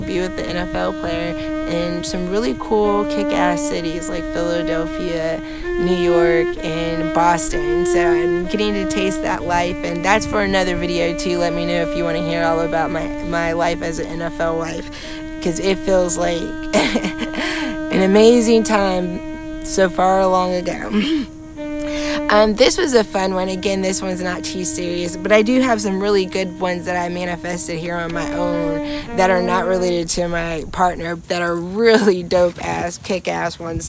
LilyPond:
\new Staff \with { instrumentName = "viola" } { \time 4/4 \tempo 4 = 64 dis'2. d'4 | dis'2 f'4 dis'4 | f'4 dis'4 d'2~ | d'1 |
dis'1~ | dis'2. d'4 | dis'1~ | dis'2 d'4 ais4 | }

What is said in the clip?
be with the NFL player in some really cool kick ass cities like Philadelphia New York, and Boston. So I'm getting to taste that life, and that's for another video too. Let me know if you want to hear all about my my life as an NFL wife, because it feels like an amazing time so far long ago. Um, this was a fun one. Again, this one's not too serious, but I do have some really good ones that I manifested here on my own that are not related to my partner that are really dope ass, kick ass ones